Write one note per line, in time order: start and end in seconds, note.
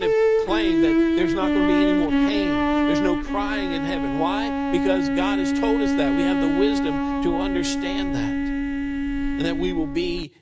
0.00 0.47 A4
0.48 1.40 E4
1.40 2.09 D4
2.09 2.31 C#4
2.31 3.24 D4
3.26 10.23 C#4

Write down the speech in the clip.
to claim that there's not going to be any more pain. There's no crying in heaven. Why? Because God has told us that. We have the wisdom to understand that and that we will be